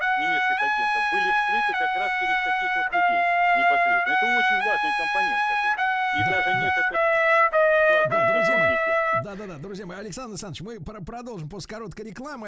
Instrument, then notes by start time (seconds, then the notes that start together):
trumpet
0.00 F#5
0.58 G#5
1.73 F#5
2.92 F5
4.05 F#5
4.60 G#5
5.77 F#5
6.93 E5
7.52 D#5
8.10 E5